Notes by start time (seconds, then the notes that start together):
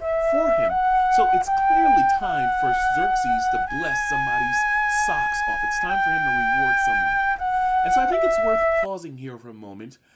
0.00 E5
0.69 F#5
1.46 G5
2.19 F#5
3.66 G#5
5.88 G5
7.38 F#5
8.11 E5